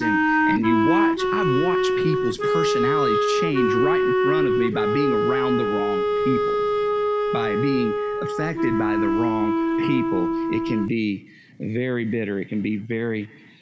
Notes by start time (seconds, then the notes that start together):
0.00 D#4
0.60 E4
1.16 F#4
2.38 G#4
3.52 F#4
4.71 G#4
8.54 E4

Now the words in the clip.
And, and you watch, I've watched people's personalities change right in front of me by being around the wrong people, by being affected by the wrong people. It can be very bitter, it can be very